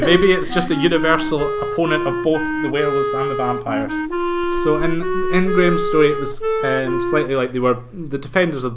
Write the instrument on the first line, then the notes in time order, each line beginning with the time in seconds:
clarinet
0.00 F#4
0.46 B3
0.67 C#4
0.89 D#4
1.35 G#4
1.83 F4
2.30 D#4
2.73 G#4
3.64 C#4
3.85 D#4
4.08 F4
4.98 F#4
5.44 G#4
6.39 A4
6.82 F4